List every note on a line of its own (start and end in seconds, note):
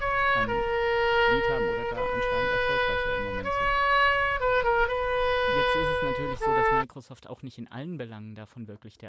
0.00 0.47 C#5
0.47 1.95 A#4
1.96 3.43 B4
3.43 4.40 C#5
4.40 4.63 B4
4.63 4.88 A#4
4.88 6.35 B4
6.40 6.84 A4